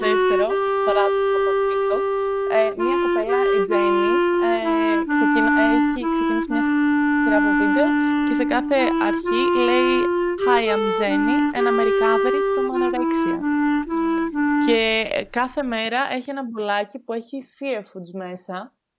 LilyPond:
\new Staff \with { instrumentName = "clarinet" } { \time 4/4 \tempo 4 = 130 fis'4 g'2.~ | g'2 f'4 g'4 | f'2 e'4 d'4~ | d'4 e'4 d'2~ |
d'2. e'4 | f'2~ f'8 g'8 a'4 | d'4 g'2~ g'8 f'8 | e'4 d'4 e'4 d'4 | }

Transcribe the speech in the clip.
δεύτερο, παράδειγμα από το TikTok. Ε, μία κοπέλα, η Τζέννη, ε, ξεκίνα, έχει ξεκινήσει μια σειρά από βίντεο και σε κάθε αρχή λέει Hi, I'm Jenny and I'm recovery from anorexia. Και κάθε μέρα έχει ένα μπουλάκι που έχει fear foods μέσα.